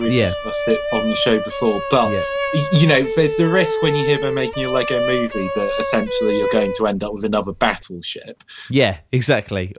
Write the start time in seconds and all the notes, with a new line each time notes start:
0.00 D5
1.49 C#5
3.02 A4
4.53 D5
5.31 C#5
6.06 B4